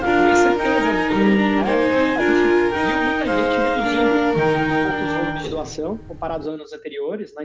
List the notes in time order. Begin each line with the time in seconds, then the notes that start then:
0.00 D4 F4 A#4 F5
0.56 D#4 G5
0.83 G#5
1.09 G3 A#5
1.37 D4
1.64 A#3 D#4 C5 G#5
1.91 C4
2.17 D4 F4 A#4
2.70 D#4 G5
3.25 G#3 C5 F5
3.78 A#3 D4 A#4
4.36 D#3 D#4 G5
4.89 D4